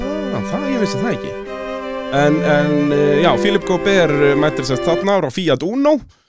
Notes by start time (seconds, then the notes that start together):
0.00 G3 G4 B4 D5
1.45 C4 C5 D#5
1.81 D5
2.16 F3 A4
2.89 G3 G4 B4
3.23 F4
3.59 C3 E4 G4 C5
4.68 F4 D5